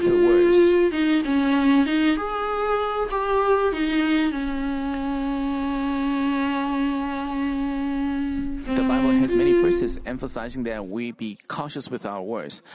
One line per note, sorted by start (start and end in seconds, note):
0.00 0.91 F4
0.91 1.22 D#4
1.25 1.86 C#4
1.86 2.16 D#4
2.16 3.09 G#4
3.10 3.72 G4
3.72 4.31 D#4
4.31 8.64 C#4
8.66 9.28 C4
9.28 9.90 F4